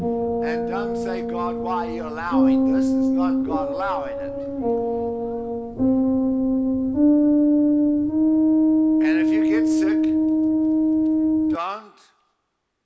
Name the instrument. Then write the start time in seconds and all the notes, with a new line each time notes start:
tuba
0.00 A#3
2.30 C4
3.49 C#4
4.61 A#3
5.78 C4
6.94 D4
8.08 D#4